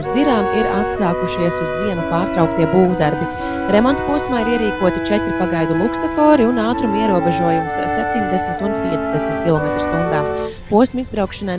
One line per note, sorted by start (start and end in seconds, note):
0.00 0.98 A#3
0.00 1.90 F#4
0.00 0.97 C#5
0.00 0.95 F#5
0.95 1.92 B3
0.95 2.41 B4
0.95 1.90 D#5
1.92 2.86 C#4
1.92 2.85 E4
1.92 2.87 E5
2.41 2.87 A#4
2.85 3.34 B3
2.85 3.33 D#4
2.85 6.68 B4
2.85 4.77 F#5
3.36 3.84 C#4
3.36 3.83 E4
3.83 4.28 D#4
3.83 4.31 F#4
4.28 4.75 B3
4.28 4.79 D#4
4.77 6.67 E4
4.77 7.64 E4
4.77 6.68 G#5
6.69 7.64 C#4
6.69 9.10 A4
6.69 7.17 A5
7.19 7.63 G5
7.63 8.58 D4
7.63 8.59 D4
7.63 8.58 F#5
8.58 9.53 A3
8.58 9.54 C#4
8.58 9.53 E5
9.10 9.53 G4
9.53 10.02 B3
9.53 10.02 D4
9.53 10.48 F#4
9.53 10.51 D5
10.02 10.50 A3
10.02 10.49 F#4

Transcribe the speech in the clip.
uz Zirām ir atsākušies uz ziemu pārtrauktie būvdarbi. Remonta posmā ir ierīkoti četri pagaidu luksafori un ātruma ierobežojums 70 un 50 km/h. Posma izbraukšanai